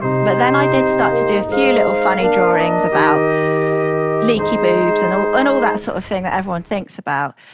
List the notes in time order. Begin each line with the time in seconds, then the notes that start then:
0.00 C3 D#4 G4 C5
0.74 C4
1.10 A#3
1.49 G#3 C5 F5
2.18 A#3 D4 A#4
2.59 D#5
2.91 D#3 G4
4.35 G#3 D#4 G#4 C5